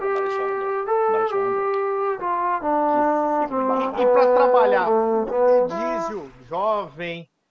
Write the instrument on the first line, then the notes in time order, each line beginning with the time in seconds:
trombone
0.00 G4
0.87 A4
1.31 G4
2.19 F4
2.61 D4
3.49 C4
3.96 B3
4.83 A3
5.28 B3
5.69 E4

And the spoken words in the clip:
na Marechal Rondon. Marechal Rondon. Que, que e, e, e para trabalhar, o Edísio, jovem,